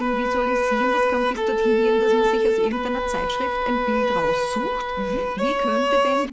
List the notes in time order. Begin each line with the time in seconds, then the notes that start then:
0.00 B4
1.36 A4
2.71 B4
5.37 C#5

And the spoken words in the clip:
dem Visualisieren, das kann bis dorthin gehen, dass man sich aus irgendeiner Zeitschrift ein Bild raussucht. Mhm. Wie könnte denn